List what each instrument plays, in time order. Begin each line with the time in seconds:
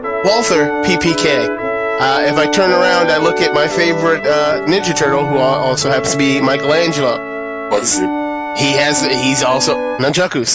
0.00 tuba C#4, trombone E4, horn A4, trumpet E5
0.51 tuba D4, trombone D4, trumpet F#5
1.05 trombone E4, horn G#4, trumpet B4
1.56 tuba C#4, horn A4, trumpet E5
2.09 trombone D4, tuba D4, trumpet F#5
2.65 tuba B3, horn B4, trumpet G5
3.17 tuba A3, horn F#4, trumpet F#5
3.69 tuba G3, horn B4, trumpet E5
4.21 tuba A3, trombone C#4, horn A4
4.50 tuba G3
4.71 tuba F#3, trombone D4
4.78 trumpet F#5
5.04 tuba E3
5.28 tuba D3
5.79 tuba A3, trombone C#4, trumpet E5
7.90 tuba D4, trombone D4, trumpet F#5
8.95 tuba C4
9.47 tuba B3, horn B4, trumpet G#5